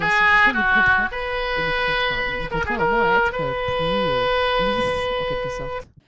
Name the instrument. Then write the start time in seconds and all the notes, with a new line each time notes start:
oboe
0.00 G#4
0.53 F#4
1.11 B4
2.50 A#4
2.65 G#4
2.78 A#4
3.32 B4